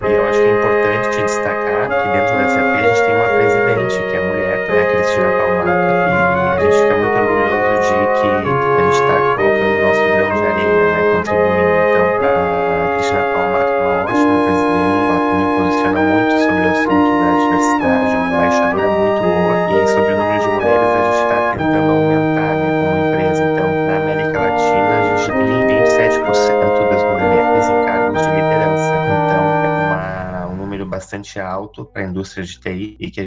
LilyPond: <<
  \new Staff \with { instrumentName = "trumpet" } { \time 4/4 \tempo 4 = 64 dis''2 f''2 | dis''2 f''8. fis''16 dis''4~ | dis''4 cis''4 dis''4 c''4 | dis''4 f''2 gis''4~ |
gis''4 g''8 gis''8 ais''4 gis''4 | ais''2 gis''4 g''4~ | g''2 f''4 dis''4 | f''2 g''2 | }
  \new Staff \with { instrumentName = "horn" } { \time 4/4 c''2 cis''2~ | cis''4 c''4 cis''4. ais'8 | c''4 gis'4 ais'4 gis'4 | c''4 cis''2 ais'4~ |
ais'2. c''8 d''8 | dis''2 d''4 ais'4~ | ais'2~ ais'8 gis'8 g'4 | c''4 ais'2. | }
  \new Staff \with { instrumentName = "trombone" } { \time 4/4 gis'2. ais'4~ | ais'4 gis'4. f'8 gis'8 fis'16 f'16 | fis'4 f'4 dis'2 | gis'2. f'4~ |
f'4 dis'4 f'4 dis'8 f'8 | g'8 gis'8 ais'8 gis'16 g'16 f'4 dis'4~ | dis'2 d'4 dis'4~ | dis'4 d'4 dis'4 d'4 | }
  \new Staff \with { instrumentName = "tuba" } { \time 4/4 gis2 cis'8 c'8 ais8 gis8 | fis4 gis8 fis8 f8 cis8 gis4~ | gis4 cis4 g4 gis4~ | gis4 cis'2 d'4~ |
d'4 dis'4 d'4 c'4 | g8 f8 g8 gis8 ais4 dis4~ | dis2 ais4 c'8 ais8 | gis4 ais4 dis2 | }
>>